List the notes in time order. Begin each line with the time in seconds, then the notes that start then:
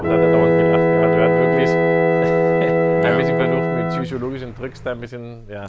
0.00 E3 B3 G#4 E5